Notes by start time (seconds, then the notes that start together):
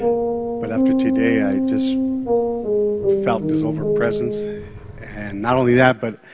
0.00 A#3
0.74 C4
2.26 A#3
2.63 G#3
3.02 G3
3.40 D#3
3.81 G#3